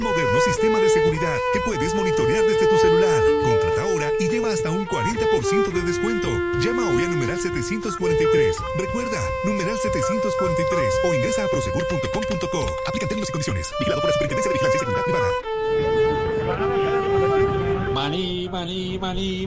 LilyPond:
\new Staff \with { instrumentName = "violin" } { \time 4/4 \tempo 4 = 105 b'4 a'4 b'4 a'4~ | a'1~ | a'8 ais'8 a'8 g'8 f'2~ | f'2 a'4 c''4~ |
c''1~ | c''1 | d''4 c''4 b'4 a'4~ | a'4 g'2. | }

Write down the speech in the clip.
moderno sistema de seguridad que puedes monitorear desde tu celular. Contrata ahora y lleva hasta un 40% de descuento. Llama hoy al numeral 743. Recuerda, numeral 743 o ingresa a prosegur.com.co. Aplican términos y condiciones. Vigilado por la Superintendencia de Vigilancia y Seguridad Privada. Maní, maní, maní,